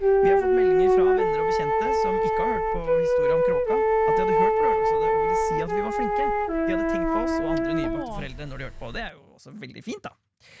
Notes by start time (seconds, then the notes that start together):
0.00 G4
0.40 F#4
1.18 A4
2.86 B4
3.66 A4
5.66 G#4
6.48 E4